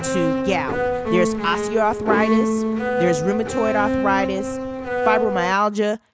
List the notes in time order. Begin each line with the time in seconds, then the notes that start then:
0.00 C4
0.70 B3
1.05 A3
1.38 G#3
2.11 A3
2.78 B3
3.48 C4
4.85 B3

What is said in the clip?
to gout. There's osteoarthritis, there's rheumatoid arthritis, fibromyalgia,